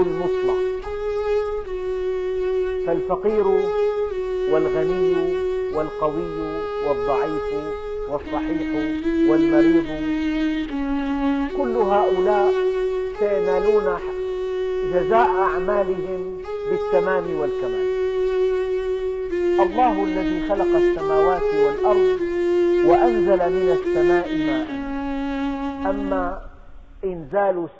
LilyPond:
\new Staff \with { instrumentName = "viola" } { \time 4/4 \tempo 4 = 73 fis'4 gis'4 fis'2 | gis'4 fis'2 gis'4~ | gis'2 dis'4 e'4 | dis'4 cis'4 fis'2 |
gis'4 fis'2. | gis'4 fis'2~ fis'8 f'8 | dis'4 f'8 g'8 gis'8 fis'8 f'4~ | f'8 fis'8 f'8 dis'8 cis'2 | }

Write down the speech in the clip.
المطلق. فالفقير والغني والقوي والضعيف والصحيح والمريض كل هؤلاء سينالون جزاء أعمالهم بالتمام والكمال. الله الذي خلق السماوات والأرض وأنزل من السماء ماء. أما إنزال